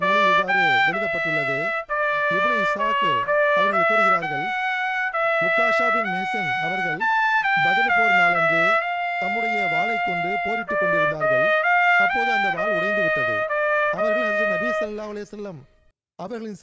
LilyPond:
\new Staff \with { instrumentName = "trumpet" } { \time 4/4 \tempo 4 = 129 d''4 g''4 e''2 | d''2 cis''4 d''4 | e''4 fis''2 e''4~ | e''4 fis''2 a''4 |
g''4 f''4 e''4 f''4~ | f''2. d''4 | dis''4 f''4 g''4 dis''4~ | dis''4 d''4 dis''2 | }